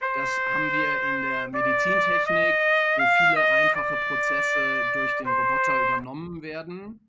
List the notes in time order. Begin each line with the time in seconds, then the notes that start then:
0.01 C5
1.53 D5
2.26 D#5
2.98 F5
3.36 D#5
3.74 D5
5.25 C5